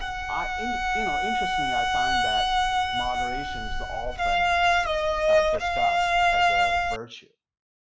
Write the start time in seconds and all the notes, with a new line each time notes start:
0.00 F#5
4.17 F5
4.86 D#5
5.59 F5